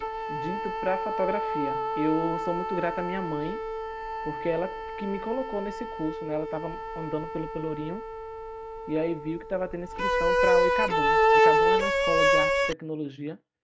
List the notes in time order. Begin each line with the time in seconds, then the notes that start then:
0.00 A4
9.98 B4
10.90 A4
11.79 C#5